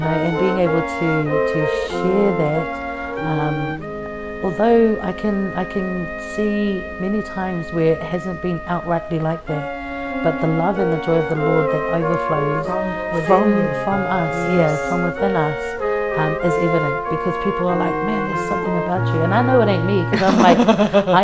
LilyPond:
<<
  \new Staff \with { instrumentName = "trumpet" } { \time 4/4 \tempo 4 = 95 fis''4 f''4 dis''4 f''4~ | f''4 g''4 dis''2~ | dis''1~ | dis''2. f''4~ |
f''4 fis''4 f''8 dis''8 cis''4 | dis''2 f''2 | fis''4 dis''4 f''4 cis''4 | c''2 ais'2 | }
  \new Staff \with { instrumentName = "horn" } { \time 4/4 ais'8 a'8 ais'4 c''4 a'4 | ais'2 gis'2~ | gis'1~ | gis'1~ |
gis'4 ais'4 c''4 cis''4~ | cis''8 c''16 ais'16 c''4 cis''2~ | cis''4 c''2 ais'4~ | ais'4 a'4 f'2 | }
  \new Staff \with { instrumentName = "trombone" } { \time 4/4 dis'8 c'8 cis'4 c'8 ais8 c'4 | cis'2 c'2~ | c'1~ | c'2. cis'4~ |
cis'2 c'4 f'4 | dis'4 gis'2. | ais'4 gis'8 g'8 f'2 | fis'4 f'8 dis'8 cis'2 | }
  \new Staff \with { instrumentName = "tuba" } { \time 4/4 dis'4 ais4 a4 f4 | ais4 dis4 gis2~ | gis1~ | gis2. cis'4 |
c'4 ais4 a4 ais8 gis8 | fis4 gis4 cis4 cis'8 c'8 | ais4 gis4 a4 ais4 | dis4 f4 ais,2 | }
>>